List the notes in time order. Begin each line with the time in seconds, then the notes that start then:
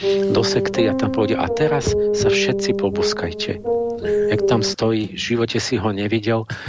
0.01 G3
0.74 C4
1.47 A#3
1.84 G#3
2.20 G3
2.92 G#3
3.64 A#3
4.02 G#3
4.38 G3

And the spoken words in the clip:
do sekty a tam povede a teraz sa všetci poboskajte. Jak tam stojí, v živote si ho nevidel,